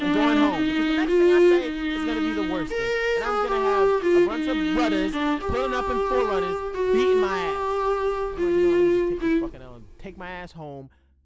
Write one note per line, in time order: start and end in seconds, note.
0.00 0.52 D4
0.52 1.06 D#4
1.07 1.60 F4
1.60 2.68 D#4
2.70 3.23 A#4
3.23 3.47 G#4
3.47 4.01 G4
4.02 4.29 F4
4.30 5.11 D#4
5.13 5.40 D4
5.41 6.74 G4
6.74 7.28 F#4
7.28 8.36 G4
8.37 9.18 F4
9.21 9.48 E4